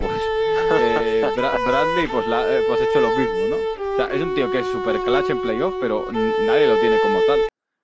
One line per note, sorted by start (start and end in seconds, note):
0.02 1.37 A4
1.37 2.05 B4
2.08 3.76 A4
3.76 4.10 G4
4.10 6.13 F#4
6.13 7.49 A4